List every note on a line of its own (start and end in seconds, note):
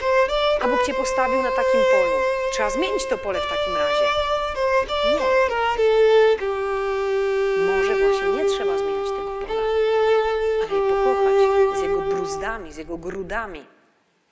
0.00 0.28 C5
0.28 0.59 D5
0.60 0.90 B4
0.90 3.33 C5
3.33 4.55 D5
4.55 4.85 C5
4.88 5.18 D5
5.18 5.49 C5
5.49 5.76 A#4
5.76 6.38 A4
6.39 9.45 G4
9.48 10.68 A4
10.68 12.52 G4